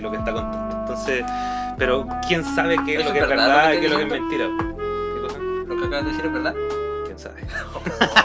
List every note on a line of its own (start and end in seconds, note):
0.00 1.17 A3
1.17 1.77 B3
1.78 2.05 A3
2.05 2.34 B3
2.38 2.96 C#4
2.96 3.25 B3
3.27 3.54 C#4
3.54 4.13 D#4
4.14 4.74 E4
4.75 5.34 G#4
5.35 5.65 F#4
5.65 5.94 F4
5.94 6.51 D#4
6.51 7.10 G#4